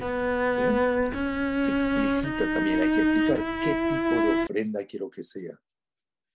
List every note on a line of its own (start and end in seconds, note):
0.00 1.11 B3
1.14 2.23 C#4
2.23 3.34 D#4
3.36 4.47 E4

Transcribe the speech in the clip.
¿Está bien? Se explicita también, hay que explicar qué tipo de ofrenda quiero que sea.